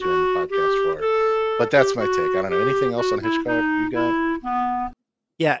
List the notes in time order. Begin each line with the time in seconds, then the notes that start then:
0.00 F#4
0.49 G4
0.98 A4
1.75 G4
1.96 F#4
2.47 G4
2.94 F#4
3.20 E4
3.44 D#4
3.91 E4
4.41 B3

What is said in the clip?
to end the podcast for. But that's my take. I don't know anything else on Hitchcock. You got? Yeah.